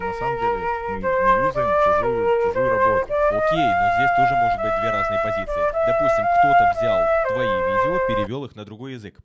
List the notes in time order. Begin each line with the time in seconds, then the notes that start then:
0.00 A#4
1.02 C5
1.54 D5
2.02 A#4
2.54 C5
3.09 D5
3.31 D#5
3.55 F5
4.57 E5
5.47 D5
5.72 E5
6.22 F5
6.74 E5
7.24 C5